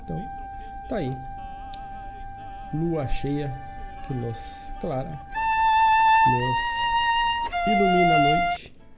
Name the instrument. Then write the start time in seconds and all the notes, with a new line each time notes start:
violin
0.00 G5
5.34 A5
6.39 A#5
7.51 F5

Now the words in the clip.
Então, tá aí. Lua cheia que nos clara, nos ilumina a noite.